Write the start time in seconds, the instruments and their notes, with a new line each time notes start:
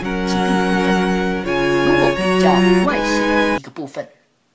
0.00 cello F#3, viola C#4, violin A#4 F#5
1.44 cello C#3, viola F4, violin C#5 G#5
2.16 cello F#3, viola F#4, violin A#5
2.50 viola F4
2.87 cello G#3, viola D#4, violin B4 G#5